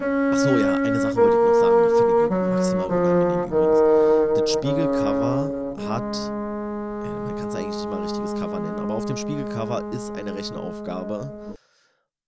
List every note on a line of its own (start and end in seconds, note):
0.00 1.14 C#4
1.15 2.29 A#3
2.29 2.86 F#3
2.88 3.46 F3
3.49 4.61 D#3
4.61 5.75 C#3
5.75 11.52 G#3